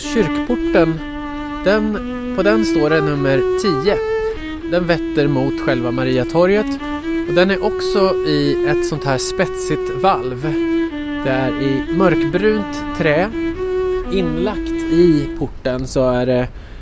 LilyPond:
\new Staff \with { instrumentName = "viola" } { \time 4/4 \tempo 4 = 124 d'4 e'4 d'2 | b4 e'4 g'8 fis'4 g'8 | a'4 dis'8 e'2~ e'8~ | e'4. cis'8 d'8 e'8 f'8 fis'8~ |
fis'4. f'4 fis'4.~ | fis'4. e'4 d'4.~ | d'8 e'4 d'2 e'8 | fis'4 b4 e'2 | }